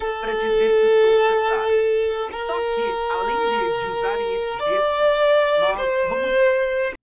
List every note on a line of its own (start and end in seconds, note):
0.00 2.29 A4
2.32 4.59 A#4
4.59 5.75 D5
5.77 6.92 C5